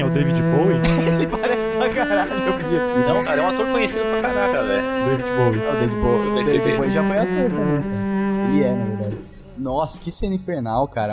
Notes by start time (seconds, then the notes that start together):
0.00 E3
1.29 A3
1.95 D4
2.28 C4
2.60 B3
3.25 C4
3.91 A3
4.24 B3
4.56 C4
5.20 B3
5.55 A3
5.88 G#3
6.49 A3
6.84 G3
7.19 F#3
7.50 D3
7.80 G3